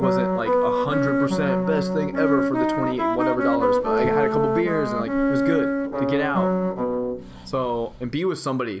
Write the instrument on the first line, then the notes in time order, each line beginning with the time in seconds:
bassoon
0.00 F#3
0.44 B3
0.88 C#4
1.29 F#3
2.11 C#4
2.52 D#4
2.98 E4
3.18 D#4
3.37 C#4
3.60 B3
3.83 A3
4.64 G#3
5.05 C#4
5.91 C#3
6.34 F#3
6.75 B2